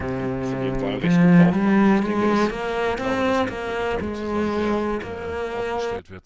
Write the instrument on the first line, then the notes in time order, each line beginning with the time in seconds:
cello
0.00 C3
1.02 F3
1.52 G3
2.02 G#3
2.50 A#3
2.98 C4
3.48 A#3
4.00 G#3
5.02 A#3